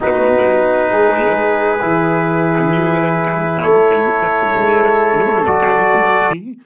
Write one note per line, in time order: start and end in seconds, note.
0.00 0.91 B3
0.00 1.79 D#4
0.00 0.90 F#4
0.00 3.62 B4
0.90 1.81 G#3
0.90 3.63 G#4
1.80 3.62 E3
1.80 5.44 E4
3.62 4.53 A3
3.62 6.33 A4
3.62 5.44 C#5
4.55 5.46 G#3
5.46 6.33 F#3
5.46 6.33 F#4
5.46 6.33 D5